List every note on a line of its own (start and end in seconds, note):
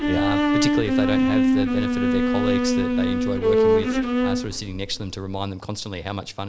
0.00 0.83 D4
0.86 1.66 C4
1.66 3.41 B3
3.41 3.83 A3
3.84 3.92 B3
3.92 4.02 C4
4.02 4.44 B3